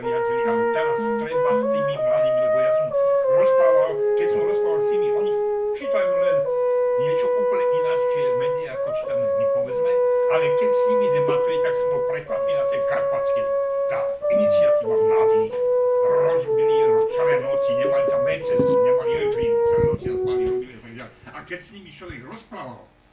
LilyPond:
\new Staff \with { instrumentName = "horn" } { \time 4/4 \tempo 4 = 93 ais'2 b'8 cis''8 dis''4~ | dis''8 cis''8 c''4 gis'2~ | gis'4 cis''4 b'2~ | b'4. cis''16 dis''16 cis''4 b'4~ |
b'2. cis''4~ | cis''2 d''4 a'4 | b'4. a'4 b'8 cis''4~ | cis''8 b'4 ais'16 gis'16 ais'4 fis'4 | }